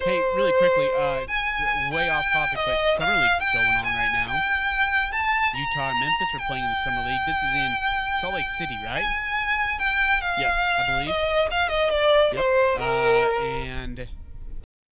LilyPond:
\new Staff \with { instrumentName = "violin" } { \time 4/4 \tempo 4 = 141 c''2. gis''4~ | gis''8 g''4. dis''4 f''4 | g''4 gis''4 g''2 | a''4 ais''2 g''4~ |
g''1~ | g''4 gis''2 g''4 | f''2 dis''4 f''8 dis''8 | d''4 c''4 ais'2 | }